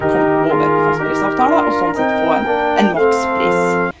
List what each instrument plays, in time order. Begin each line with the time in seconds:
0.00 tuba D#3, trombone D#4, horn G4, trumpet A#4
0.48 trombone F4, horn G#4
0.96 tuba D#4, trombone G4, horn A#4
1.48 tuba D4, trombone F4
1.94 tuba C4, trombone D#4, trumpet G5
2.46 tuba A#3, trombone D4
2.95 tuba A3, trombone C4, horn A4, trumpet F5
3.42 tuba F3